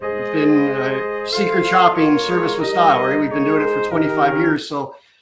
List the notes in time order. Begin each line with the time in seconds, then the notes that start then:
0.00 G#3 G#4 C5 D#5
1.29 A3 F4 F5
1.94 A#3 A#4 C#5
2.26 G#3
2.59 G3 D#4 D#5
3.25 G#3 G#4 C#5
3.58 C5
3.90 D#3 G4 A#4
4.22 C#4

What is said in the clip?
been uh, secret shopping service with style right? We've been doing it for 25 years so